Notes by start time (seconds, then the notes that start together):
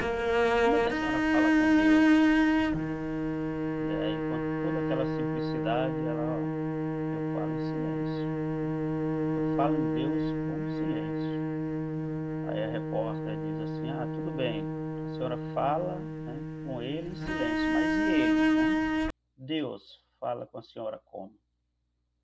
0.00 A#3
0.90 D#4
2.73 D#3
17.27 D#4